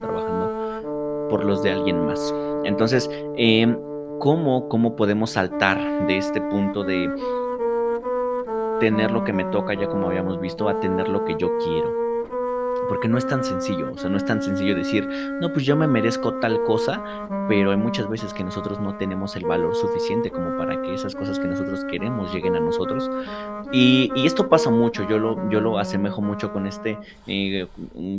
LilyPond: \new Staff \with { instrumentName = "bassoon" } { \time 4/4 \tempo 4 = 71 a4 d2.~ | d2~ d8 d'4. | cis'8 b8 ais8 b8 a8 g8 fis8 e8~ | e8 a4 ais4 b4 c'8~ |
c'8 cis'2 c'4 ais8 | gis8 g4 gis4. ais4 | c'4 cis'4 gis8 ais8 c'8 gis8 | cis'8 c'8 ais8 gis8 fis4 gis4 | }